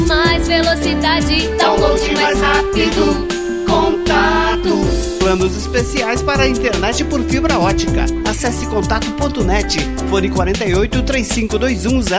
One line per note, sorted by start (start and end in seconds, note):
0.00 0.35 F4
0.35 0.69 E4
0.73 1.39 D4
1.39 2.09 A4
2.11 2.78 G4
2.78 5.57 F4
5.61 6.97 G4
6.97 8.37 E4
8.39 9.76 D4
9.76 10.46 C4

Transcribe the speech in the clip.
mais velocidade. Download mais rápido. Contato. Planos especiais para a internet por fibra ótica. Acesse contato.net. Fone 48 3521